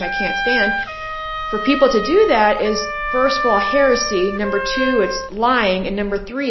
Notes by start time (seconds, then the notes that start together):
0.00 G5
0.86 D#5
2.64 D5
4.42 C5